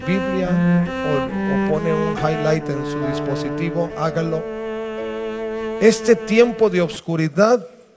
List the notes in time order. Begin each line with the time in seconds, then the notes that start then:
0.01 C4
0.46 F3
0.86 C4
1.31 G3
1.74 G#3
2.19 A3
2.59 D3
3.89 A3